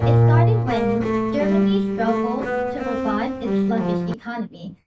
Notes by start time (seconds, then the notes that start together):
0.00 A#2
0.67 A#3
1.03 A3
1.38 G3
2.06 A3
2.44 B3
2.79 C4
3.45 G3
3.78 F3